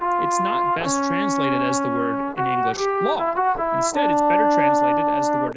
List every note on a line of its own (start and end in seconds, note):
0.00 0.79 F4
0.83 2.36 C#4
2.36 2.76 F#4
2.76 3.15 G4
3.18 3.36 E4
3.36 3.55 F#4
3.57 3.93 E4
3.93 5.51 D4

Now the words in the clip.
it's not best translated as the word in English law. Instead, it's better translated as the word